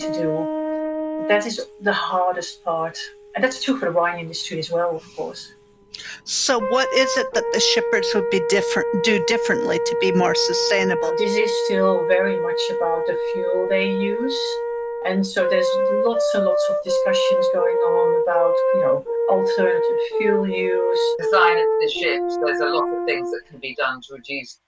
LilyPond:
\new Staff \with { instrumentName = "horn" } { \time 4/4 \tempo 4 = 82 dis'2 gis'2~ | gis'1~ | gis'4 c''4 ais'2~ | ais'1~ |
ais'1~ | ais'4 c''4 d''4 c''4 | ais'4 c''4 ais'4. a'8 | ais'4 a'4 f'2 | }